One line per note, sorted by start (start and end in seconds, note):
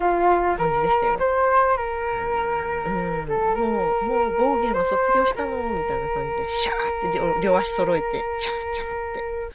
0.00 0.56 F4
0.58 1.17 A#4
1.19 1.77 C5
1.77 3.25 A#4
3.28 3.54 A4
3.54 4.73 A#4
4.73 5.33 C5
5.35 9.51 A#4